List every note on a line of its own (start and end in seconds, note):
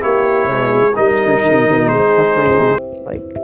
0.00 0.49 A#3
0.00 0.92 E4
0.00 0.47 G4
0.00 0.95 C#5
0.47 0.95 G#3
0.47 0.93 G#4
0.94 1.42 G3
0.94 2.78 D#4
0.94 1.88 A#4
0.94 1.88 D#5
1.42 1.85 D#3
1.85 2.77 G#3
1.85 2.78 G#4
1.85 2.78 C5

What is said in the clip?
and excruciating suffering, like